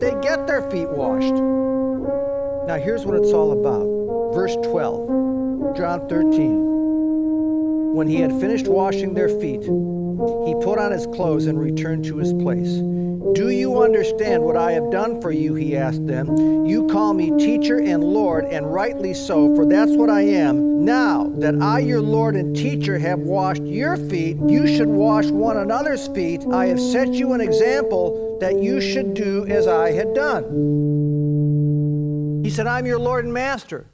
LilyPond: \new Staff \with { instrumentName = "tuba" } { \time 4/4 \tempo 4 = 59 cis'4 c'4 cis'4 gis4 | ais4 c'8 cis'8 dis'2 | c'8 g8 gis8 f8 ais4 dis4 | f4 g8 a8 ais4 dis4 |
dis'4 d'4 cis'4 d'4~ | d'4 d2. | d'4 cis'4 b4 a4 | g4 a4 d2 | }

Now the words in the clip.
they get their feet washed. Now, here's what it's all about. Verse 12, John 13. When he had finished washing their feet, he put on his clothes and returned to his place. Do you understand what I have done for you? He asked them. You call me teacher and Lord, and rightly so, for that's what I am. Now that I, your Lord and teacher, have washed your feet, you should wash one another's feet. I have set you an example that you should do as I had done. He said, I'm your Lord and Master,